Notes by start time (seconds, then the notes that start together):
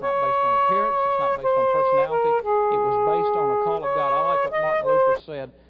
0.00 C#5
1.42 C5
2.07 A#4
2.41 G#4
3.80 C#5
4.50 D#5
4.82 C5